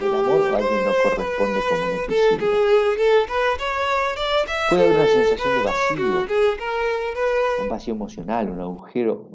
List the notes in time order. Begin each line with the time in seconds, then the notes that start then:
0.00 G4
0.58 C5
1.18 B4
2.08 A4
2.39 G#4
2.97 A4
3.28 B4
3.58 C#5
4.16 D5
4.47 E5
4.77 A4
5.38 B4
5.66 C#5
5.97 F#4
6.28 G#4
6.59 A#4
7.14 B4